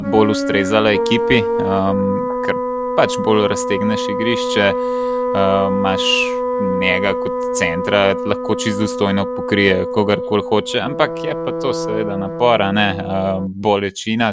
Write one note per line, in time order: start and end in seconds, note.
0.00 0.90 C#4
0.92 1.81 A#3
1.83 10.79 B3
10.80 13.47 E3